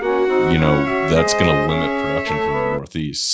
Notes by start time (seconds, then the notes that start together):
0.00 A#3 C#4 F#4 F#5
0.27 C4 D#4
0.56 C#4 E4 C#5
0.85 F#4 E5
1.11 G#3 G#4 C5 D#5
1.67 C#4 C#5 E5
2.23 A3 A4
2.51 B3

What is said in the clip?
you know that's going to limit production from the Northeast.